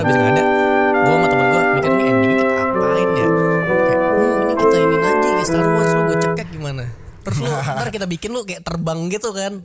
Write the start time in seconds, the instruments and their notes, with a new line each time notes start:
0.00 tuba B3, trombone D4, horn G4, trumpet G5
0.93 trumpet F5
1.82 trombone C4, tuba C4, trumpet E5
2.72 tuba F#3, horn A4, trumpet D5
3.19 tuba E3
3.65 tuba F#3, trombone B3, horn E4
4.09 tuba G#3
4.56 tuba A3, trombone C4, trumpet C5
5.01 trombone D4, horn F#4
5.45 tuba E3, trombone E4, horn G#4, trumpet B4